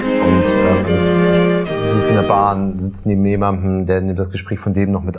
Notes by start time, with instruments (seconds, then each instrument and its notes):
0.00 cello G#3, viola C4, violin D#4 C5
0.43 cello G3, viola A#3
0.84 cello F3, viola G#3, violin F4 D5
1.64 cello D#3, viola A#3, violin G4 D#5